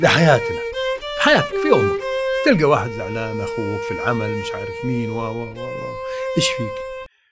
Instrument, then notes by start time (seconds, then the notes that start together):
violin
0.00 A#4
0.72 C5
1.01 D5
1.50 G4
1.99 C5
2.51 A#4
5.55 C5